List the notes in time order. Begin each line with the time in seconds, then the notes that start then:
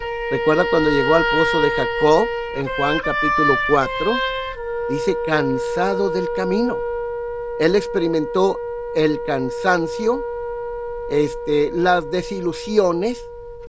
0.00 A#4
2.65 C5
3.02 D5
3.81 C5
4.56 A#4